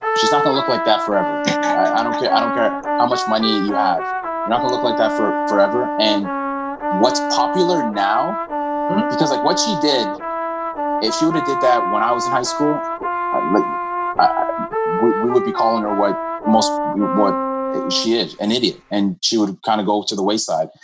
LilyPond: \new Staff \with { instrumentName = "trombone" } { \time 4/4 \tempo 4 = 106 a'4 e'4 d'2 | cis'4 d'8 fis'8 g'8 cis'8 fis'8 e'8 | d'2. cis'4 | d'2 e'4 d'4~ |
d'2 e'4 d'8 e'8 | f'2 e'4 f'4~ | f'4 e'4 a'4 g'8 f'8 | e'4 d'4 c'2 | }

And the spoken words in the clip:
She's not going to look like that forever. I, I, don't care. I don't care how much money you have. You're not going to look like that for forever. And what's popular now, mm-hmm. because like what she did, if she would have did that when I was in high school, like I, we, we would be calling her what most what she is an idiot and she would kind of go to the wayside.